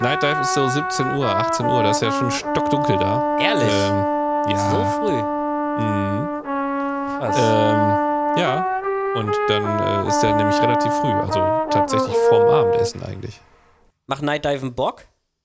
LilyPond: \new Staff \with { instrumentName = "trombone" } { \time 4/4 \tempo 4 = 149 fis'2. e'4 | d'4 cis'4 d'2~ | d'1~ | d'1 |
cis'2 d'2~ | d'4 fis'4 g'4 gis'4 | e'4 d'2. | dis'4 d'8 c'8 ais2 | }